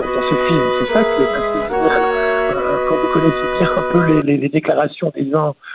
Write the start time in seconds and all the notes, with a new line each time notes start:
0.00 B3 F#4 B4 D#5
0.87 A#3 G#4 E5
1.30 G#3
1.68 A#3 F#4 C#5 F#5
2.13 E5
2.54 B3 B4 D#5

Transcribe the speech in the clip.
ce film. C'est ça qui est assez génial. quand vous connaissez bien un peu les, les, les déclarations des uns,